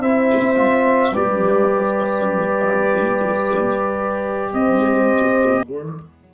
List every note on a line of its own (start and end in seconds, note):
0.00 1.13 C4
0.00 0.55 E4
0.00 1.12 C5
0.00 1.15 E5
0.55 1.12 F4
1.12 4.53 G3
1.12 5.63 G4
1.12 4.52 B4
1.12 4.53 D5
4.53 5.63 C4
4.53 5.63 C5
4.53 5.63 D#5